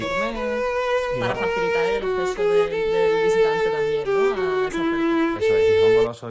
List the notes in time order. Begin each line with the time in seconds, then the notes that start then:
0.00 C#5
0.35 B4
1.33 A#4
2.01 F#4
2.37 G#4
2.70 A4
4.04 G4
4.36 F#4
4.72 E4
5.39 A4